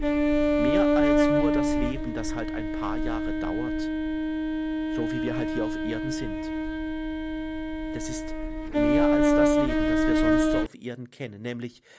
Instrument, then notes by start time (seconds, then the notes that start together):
viola
0.00 D4
1.93 D#4
8.73 D4
9.68 D#4